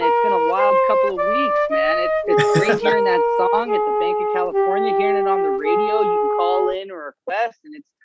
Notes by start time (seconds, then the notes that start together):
0.00 A#4
0.56 C5
1.15 D5
1.69 D#5
2.24 G#4
2.80 A#4
3.64 G#4
4.49 G4
5.61 G#4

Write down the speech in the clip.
It's been a wild couple of weeks, man. It's it's great hearing that song at the Banc of California, hearing it on the radio. You can call in or request, and it's